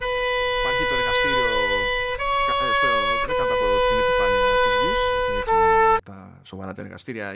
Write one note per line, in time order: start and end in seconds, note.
0.00 2.18 B4
2.18 3.27 C#5
3.27 5.45 B4
5.46 6.00 A4